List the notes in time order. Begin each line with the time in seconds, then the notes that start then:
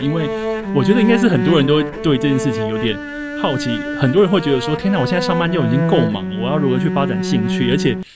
0.00 A3
0.63 G3
1.27 F#3
1.60 D3
1.95 A3
2.88 D4
4.18 A#3
4.81 B3
5.46 E3
6.12 F#3